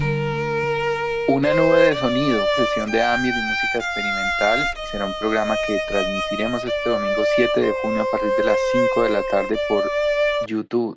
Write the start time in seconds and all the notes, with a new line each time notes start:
0.00 A#4
1.43 C5
1.90 D5
2.87 G5
3.79 F5
4.75 D#5
6.67 D5
7.61 C5
9.54 D5